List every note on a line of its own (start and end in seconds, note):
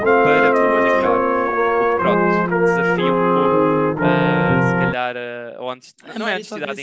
0.00 0.98 A3
0.00 1.51 C4
0.00 4.94 F4
0.00 0.52 F5
0.52 1.02 D#5
1.03 2.00 A#3
1.03 1.98 C#5
1.52 2.01 A#3
1.98 3.47 F3
1.98 2.48 G#3
1.98 2.47 C5
2.48 2.98 A#3
2.48 2.97 A#4
2.97 3.96 C4
2.97 3.95 G#4
3.47 3.96 D#3
3.96 4.45 D3
3.96 4.94 F3
3.96 4.94 A#4
4.48 4.94 C3